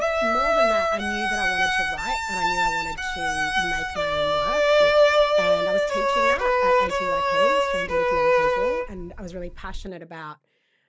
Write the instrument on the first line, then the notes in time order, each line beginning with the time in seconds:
violin
0.00 E5
0.98 F#5
1.97 A5
2.97 F#5
3.95 D5
5.89 C#5
6.39 B4
6.89 C#5
7.89 B4